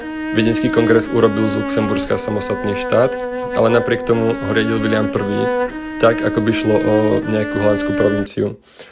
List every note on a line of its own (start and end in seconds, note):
0.00 1.03 D#4
1.05 2.08 C#4
2.09 4.12 B3
4.12 5.16 C#4
5.17 5.69 B3
5.69 7.22 D#4
7.22 8.26 D4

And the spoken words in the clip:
Viedenský kongres urobil z Luxemburska samostatný štát, ale napriek tomu ho riadil William I, tak ako by šlo o nejakú holandskú provinciu.